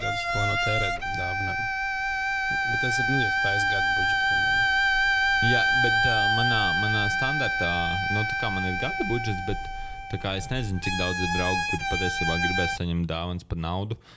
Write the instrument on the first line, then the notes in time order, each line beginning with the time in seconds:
violin
0.00 F5
1.00 G5
10.82 G#5
11.79 G5